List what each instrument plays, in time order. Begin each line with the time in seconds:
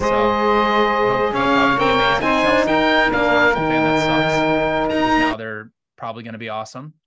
0.00 cello G#3, horn G#4, saxophone C5, oboe D#5
1.31 cello C#4, saxophone C#5, oboe F5
1.77 cello C4, horn A#4, oboe G5
1.99 cello A#3
2.19 cello C4, horn D#4, saxophone C5, oboe G#5
2.44 cello D4
2.66 cello D#4, saxophone A#4, oboe G5
3.09 cello A#3, horn D4, oboe F5
3.54 cello D#3, horn D#4, oboe G5
4.89 cello D#4, oboe A#5